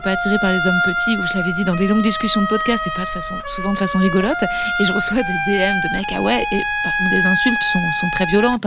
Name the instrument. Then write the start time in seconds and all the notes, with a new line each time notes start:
oboe
0.00 F5
1.71 D#5
3.43 C#5
4.29 F5
5.17 G5
6.02 G#5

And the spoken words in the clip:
pas attirée par les hommes petits, où je l'avais dit dans des longues discussions de podcast et pas de façon, souvent de façon rigolote. Et je reçois des DM de mecs, ah ouais, et bah, les insultes sont, sont très violentes.